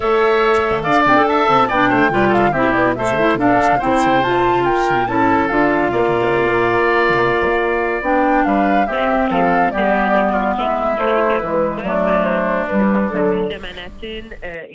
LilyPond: <<
  \new Staff \with { instrumentName = "flute" } { \time 4/4 \tempo 4 = 142 e''2 f''8 g''8 a''4 | g''4. f''8 e''8 d''8 e''4 | f''4 g''4 a''4 g''4 | a''4 f''2.~ |
f''2. g''4 | f''4 e''4 f''4 d''4~ | d''4 e''4 c''4 b'4 | d''4 c''4 b'4 a'4 | }
  \new Staff \with { instrumentName = "oboe" } { \time 4/4 cis''2 d''4 e''4 | d''8 c''8 b'8 a'8 g'4 c''4 | a'4 c''2 ais'4 | a'2 d''2~ |
d''1 | b'4 g'4 a'4 g'4~ | g'8 f'8 e'2. | d'1 | }
  \new Staff \with { instrumentName = "clarinet" } { \time 4/4 a'2~ a'8 c'16 a'4~ a'16 | d'4 f'4 e'4 a'8 e'8 | d'4 e'4 f'2 | e'4 f'2.~ |
f'2. d'4~ | d'4 c'2 b4~ | b2 a4 gis4 | a2 g4 fis4 | }
  \new Staff \with { instrumentName = "bassoon" } { \time 4/4 a2 d'4. c'8 | b8 a8 g4 c'8 b8 a4 | d'4 c'4 f'2 | cis'4 d'4 ais2~ |
ais2. b4 | g4 c'4 f4 g4~ | g4 gis4 a4 e4 | fis2 g4 d4 | }
>>